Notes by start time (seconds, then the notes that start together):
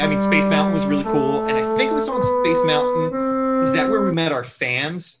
0.00 G3
1.03 A3
2.09 B3
3.10 C4